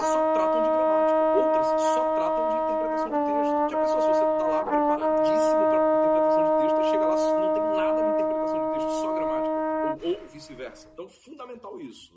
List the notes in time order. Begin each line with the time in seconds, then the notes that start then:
0.00 D#4
3.10 D4
3.71 D#4
4.69 D4
4.99 D#4